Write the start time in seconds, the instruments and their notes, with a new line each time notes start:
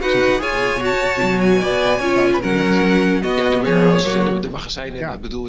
0.00 cello D#4, viola F#4, violin B4 F#5
0.38 cello F4, viola G#4, violin C#5 G#5
0.80 cello F#4, viola F#4, violin A5
1.22 cello F#3
1.40 violin G#5
1.60 cello B3, violin D5
1.99 cello C#4, viola F4, violin C#5
2.33 violin B4
2.40 cello F#3, viola C#4, violin A#4 F#5
3.21 viola B3, cello B3, violin F#4 D#5
3.64 cello F3, violin G#4 C#5
4.04 cello F#3, viola A#3, violin F#4